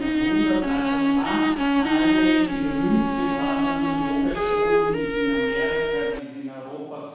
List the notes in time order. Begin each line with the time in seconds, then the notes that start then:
0.00 D#4
0.62 C#4
1.25 D#4
1.56 C#4
1.85 D#4
2.48 C#4
4.34 G#4
4.93 A#4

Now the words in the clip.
Jahrhundert, also fast alle berühmt gewordenen Yogaschulen, die Sie in Amerika, die Sie in Europa